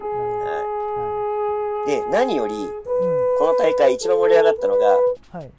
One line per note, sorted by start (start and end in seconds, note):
0.00 2.85 G#4
2.86 4.00 B4
4.01 4.58 A4
4.58 5.15 B4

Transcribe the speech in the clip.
なるほどね。はい。はい。で、何より、うん。この大会一番盛り上がったのが、はい。